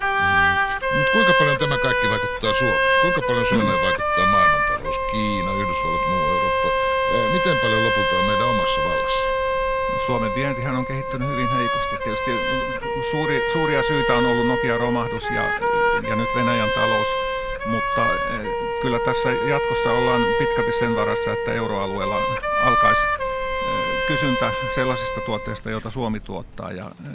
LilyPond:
\new Staff \with { instrumentName = "oboe" } { \time 4/4 \tempo 4 = 75 g'4 c''4 b'4 c''4 | b'8 c''8 d''4 c''2~ | c''1~ | c''2 cis''4 c''4 |
ais'2. gis'8 ais'8 | c''2 cis''4 ais'4~ | ais'2.~ ais'8 c''8 | d''4 c''2. | }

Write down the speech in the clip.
Mm. Mutta kuinka paljon tämä kaikki vaikuttaa Suomeen? Kuinka paljon Suomeen vaikuttaa maailmantalous, Kiina, Yhdysvallat, muu Eurooppa? Miten paljon lopulta on meidän omassa vallassamme? Suomen vientihän on kehittynyt hyvin heikosti. Tietysti suuri, suuria syitä on ollut Nokia-romahdus ja, ja nyt Venäjän talous, mutta eh, kyllä tässä jatkossa ollaan pitkälti sen varassa, että euroalueella alkaisi eh, kysyntä sellaisista tuotteista, joita Suomi tuottaa ja